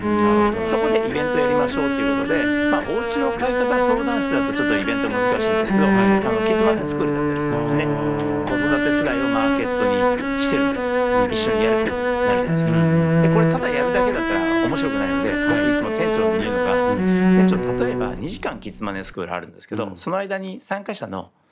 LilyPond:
\new Staff \with { instrumentName = "cello" } { \time 4/4 \tempo 4 = 106 gis4 a4 b4 cis'4 | d'4 ais4 b4 cis'4 | d'8 cis'8 b8 a8 g4 a4 | d2. d'4 |
cis'4 b4 cis'4 b4 | a4 b4 e2 | b4 e'4 cis'4 d'4 | a4 b4 fis4 b,4 | }